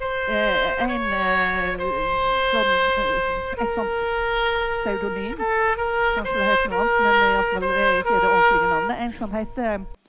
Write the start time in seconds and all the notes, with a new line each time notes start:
0.00 C5
0.88 C#5
1.78 C5
3.57 A#4
5.38 A4
5.76 A#4
6.24 C5
6.70 A#4
7.61 C5
8.04 A#4